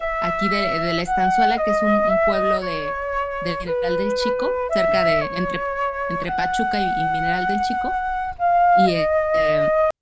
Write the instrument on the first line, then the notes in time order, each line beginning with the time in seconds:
flute
0.00 E5
1.04 F#5
1.57 D#5
2.09 E5
2.32 D#5
2.60 C#5
3.66 B4
4.69 E5
5.21 C#5
6.26 F#5
8.38 F5
8.87 D#5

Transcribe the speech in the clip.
aquí de, la Estanzuela, que es un, pueblo de, Mineral del Chico, cerca de, entre, entre Pachuca y, Mineral del Chico. Y eh,